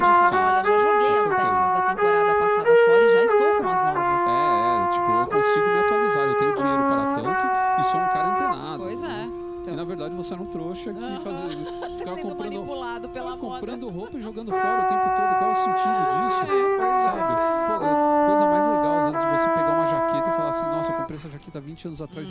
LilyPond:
\new Staff \with { instrumentName = "trombone" } { \time 4/4 \tempo 4 = 91 f'8 fis'8 gis'4 fis'4 gis'4 | ais'4 gis'8 fis'8 f'2 | gis'2 cis'4 fis'4~ | fis'4 f'2.~ |
f'1~ | f'2 fis'2~ | fis'4 g'8 fis'8 e'4 d'4~ | d'4 e'2. | }